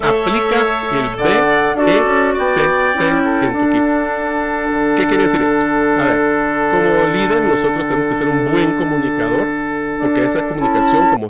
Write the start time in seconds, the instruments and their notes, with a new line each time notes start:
0.00 bassoon A3, clarinet A4, oboe C#5, flute E5
1.17 bassoon D3, oboe D5, flute F#5
1.73 bassoon D4, clarinet F#4, oboe A4, flute D5
2.05 bassoon C#4
2.33 bassoon B3, oboe D5, flute G5
2.94 bassoon C#4, clarinet E4
3.24 oboe A4
3.52 bassoon D4, clarinet D4, flute F#5
4.70 bassoon D3
9.98 bassoon D4
10.57 bassoon C#4, clarinet E4, flute A5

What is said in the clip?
aplica el BECC en tu equipo. ¿Qué quiere decir esto? A ver, como líder nosotros tenemos que ser un buen comunicador porque esa comunicación, como